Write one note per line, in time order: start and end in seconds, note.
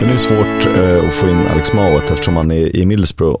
0.00 0.80 A2
0.00 0.83 C#4
0.00 2.43 A4
0.00 0.82 E5
0.80 2.42 D3
0.80 2.45 D4
0.80 2.44 F#5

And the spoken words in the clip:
Sen är det svårt uh, att få in Alex Mowat eftersom han är i Middlesbrough